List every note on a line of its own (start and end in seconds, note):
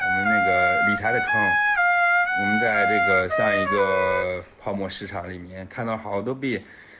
0.00 0.24 F#5
0.24 0.99 F5
1.03 1.27 F#5
1.27 1.76 G#5
1.76 2.25 F5
2.25 2.74 F#5
2.74 3.24 F5
3.29 3.65 D#5
3.65 3.77 C#5
3.77 4.27 B4